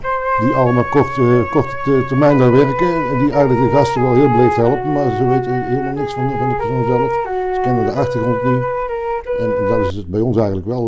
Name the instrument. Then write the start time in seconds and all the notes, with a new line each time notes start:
flute
0.03 C5
0.65 C#5
2.29 B4
3.31 A#4
3.96 G#4
4.62 F#4
5.95 G#4
6.59 A#4
7.25 F#4
7.94 B4
8.88 A#4
9.25 B4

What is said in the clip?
die allemaal kort, eh, korte te- termijn daar werken en die eigenlijk de gasten wel heel beleefd helpen, maar ze weten helemaal niks van de, van de persoon zelf. Ze kennen de achtergrond niet. En dat is het bij ons eigenlijk wel.